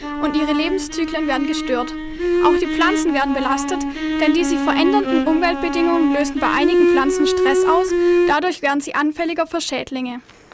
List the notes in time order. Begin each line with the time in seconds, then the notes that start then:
0.02 D4
0.89 D#4
2.18 F4
2.62 D#4
3.06 C#4
3.95 D#4
4.38 C#4
5.03 C4
5.24 C#4
6.36 D#4
6.58 F4
7.02 F#4
7.88 F4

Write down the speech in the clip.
und ihre Lebenszyklen werden gestört. Auch die Pflanzen werden belastet, denn die sich verändernden Umweltbedingungen lösen bei einigen Pflanzen Stress aus, dadurch werden sie anfälliger für Schädlinge.